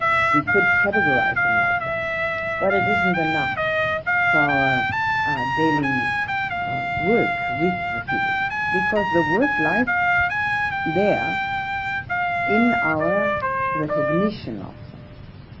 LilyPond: \new Staff \with { instrumentName = "trumpet" } { \time 4/4 \tempo 4 = 134 e''4 f''4 g''4 f''4 | e''2 f''4 g''4 | dis''4 f''4 g''4 a''4 | ais''4 gis''4 g''8 f''4.~ |
f''2 g''4 gis''4 | ais''4 gis''4 f''4 gis''4 | g''2. f''4~ | f''4 d''4 c''4 d''4 | }